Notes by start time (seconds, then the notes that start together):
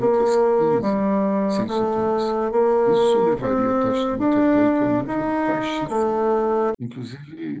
0.00 A#3
0.81 G3
1.67 A3
2.51 A#3
3.41 C4
4.18 D4
5.07 D#4
5.89 A3